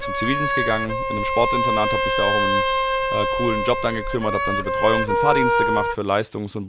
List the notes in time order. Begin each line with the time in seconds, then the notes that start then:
0.00 C#5
0.88 C5
4.20 C#5
4.64 C5
5.07 A#4